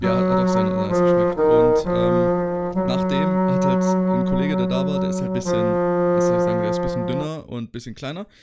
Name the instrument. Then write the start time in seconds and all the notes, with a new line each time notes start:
bassoon
0.02 F#3
0.88 F3
1.36 D#3
1.84 F3
2.74 F#3
5.44 F3